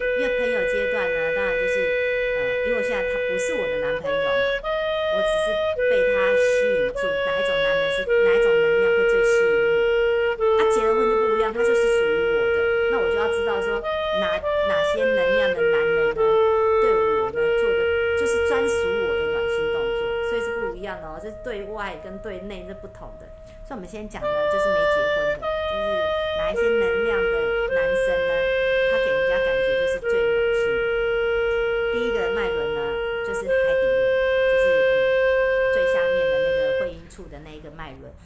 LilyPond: \new Staff \with { instrumentName = "clarinet" } { \time 4/4 \tempo 4 = 52 b'2.~ b'8 cis''8 | dis''4 b'4 cis''4 ais'4~ | ais'4 a'4 ais'2 | dis''8 d''8 c''8 ais'8 a'4 ais'4~ |
ais'2 dis''2~ | dis''4 d''4 dis''4 ais'4 | c''2 ais'2~ | ais'4 c''2. | }